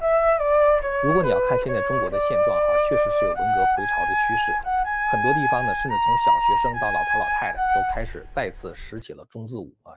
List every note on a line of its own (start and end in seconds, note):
0.00 0.38 E5
0.38 0.80 D5
0.81 1.23 C#5
1.23 1.65 B4
1.67 2.09 C#5
2.11 3.35 D5
3.35 3.76 F#5
3.76 4.61 G#5
4.63 4.84 F#5
4.84 5.88 G#5
5.88 6.72 A#5
6.72 7.55 G#5
7.55 7.97 F#5